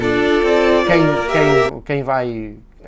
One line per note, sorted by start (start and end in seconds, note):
0.00 0.42 D4
0.00 1.27 F4
0.00 0.84 A4
0.00 1.28 D5
0.42 0.85 C4
0.85 1.69 A#3
0.85 1.69 A#4
1.27 1.69 G4
1.27 1.69 E5